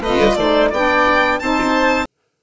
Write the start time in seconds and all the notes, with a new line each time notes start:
0.00 A3 F4 B4 D#5
0.19 G3
0.35 A3 D#4 C5 D5
0.70 B3 D4 D5 G5
1.39 C4 D#4 C5 A5